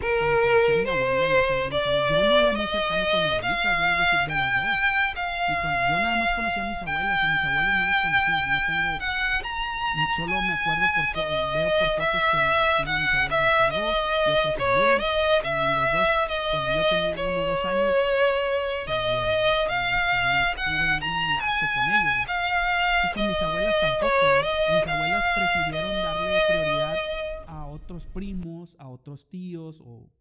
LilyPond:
\new Staff \with { instrumentName = "violin" } { \time 4/4 \tempo 4 = 70 ais'4 c''4 d''4 dis''4 | f''4 g''4 f''2 | g''2~ g''8 fis''8 ais''4 | gis''4 dis''4 e''4 fis''8 e''8 |
dis''4 cis''8 dis''8 e''4 dis''4 | cis''2 dis''4 f''4 | fis''8 ais''8 gis''4 f''4 dis''4 | cis''8 dis''8 f''4 dis''2 | }